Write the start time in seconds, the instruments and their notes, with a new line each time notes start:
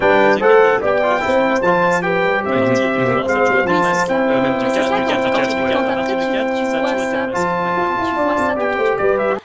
0.00 tuba G3, trombone D4, horn B4, trumpet G5
0.39 tuba A3, trombone A4, horn C5, trumpet F#5
0.80 tuba B3, trombone G4, horn D5, trumpet G5
1.02 trombone F4
1.20 tuba C4, trombone E4, horn C5
1.62 tuba F3, trombone F4, trumpet A5
2.01 trombone G4, horn B4, trumpet G5
2.23 tuba G3
2.44 tuba C4, horn C5, trumpet E5
3.05 tuba A#3
3.14 tuba C4
3.24 tuba G#3, trombone C4, trumpet F5
3.47 tuba G3
3.64 tuba F3, trombone F4, trumpet A5
4.08 tuba C4, trombone E4, trumpet G5
7.31 tuba F3, trombone F4, trumpet A5
7.76 tuba F4
7.98 tuba E4
8.15 tuba D4, horn D5
8.37 tuba C4
8.56 tuba B3, trombone G4, trumpet G5
8.76 tuba A3, horn C5
8.97 tuba G3, horn B4, trumpet D5
9.18 trumpet E5